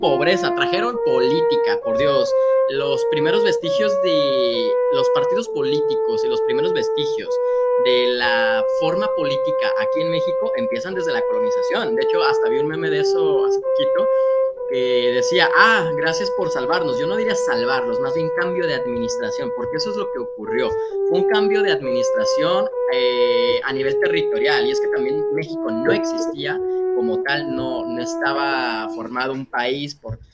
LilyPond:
\new Staff \with { instrumentName = "horn" } { \time 4/4 \tempo 4 = 66 f'4 ais'4 cis''8 c''8 ais'4 | cis''4 b'4 a'2 | b'4 c''2. | b'4 a'4 g'4 c''4 |
b'1~ | b'2~ b'8 a'8 g'4 | c''4 b'4 gis'2 | e'4 fis'4 e'2 | }